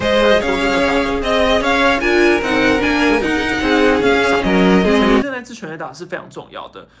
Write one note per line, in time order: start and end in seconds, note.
0.00 0.40 G#3
0.00 2.00 G#4
0.00 0.40 C5
0.00 0.41 D#5
0.40 1.22 C#4
0.40 1.20 C#5
0.40 1.22 F5
1.22 1.60 C4
1.22 1.61 D#5
1.22 1.63 D#5
1.60 2.01 C#4
1.60 1.99 C#5
1.60 2.00 F5
1.99 2.41 D4
1.99 2.41 F4
1.99 3.61 A#4
1.99 2.40 G#5
2.41 2.81 C4
2.41 2.79 D#4
2.41 2.82 F#5
2.79 3.21 A#3
2.79 3.19 D4
2.79 3.22 G#5
3.21 3.61 D#4
3.21 4.03 D#4
3.21 4.02 F#5
3.61 4.01 C4
3.61 4.43 G#4
4.01 4.41 C#4
4.01 4.83 C#4
4.01 4.42 F5
4.42 4.84 F#3
4.42 4.84 A#4
4.42 5.22 D#5
4.84 5.22 G#3
4.84 5.22 C4
4.84 5.04 G#4
5.06 5.22 F#4